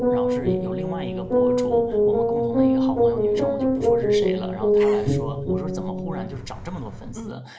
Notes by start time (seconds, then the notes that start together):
0.00 B3
0.45 F#3
1.30 B3
1.70 A#3
1.91 G#3
2.12 A#3
2.53 C4
2.96 A#3
3.16 G#3
3.38 C#4
3.59 C4
3.82 A#3
4.02 G#3
4.22 F#3
4.61 G#3
5.06 C#3
5.46 F#3